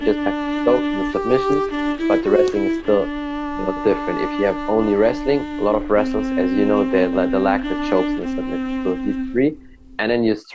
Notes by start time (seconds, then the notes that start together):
0.00 D4
1.13 G4
1.70 D4
1.99 E4
2.23 F#4
2.54 E4
2.85 D4
5.94 C4
7.63 D4
8.22 C4